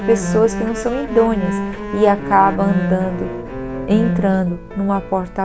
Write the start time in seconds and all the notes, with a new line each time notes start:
0.00 G3
0.21 F3
0.47 G3
0.68 A3
0.86 A#3
1.08 G#3
1.29 G3
1.75 G#3
2.18 C#3
2.36 D#3
2.58 F3
3.03 A#2
3.46 C3
3.88 F3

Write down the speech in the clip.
pessoas que não são idôneas e acaba andando, entrando numa porta